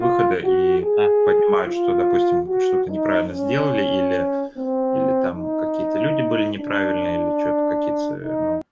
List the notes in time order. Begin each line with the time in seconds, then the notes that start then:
0.00 F4
0.42 F#4
0.81 G#4
1.65 F4
2.46 F#4
2.88 D#4
3.28 C#4
4.55 C4
5.33 D#4
6.57 D4
8.22 D#4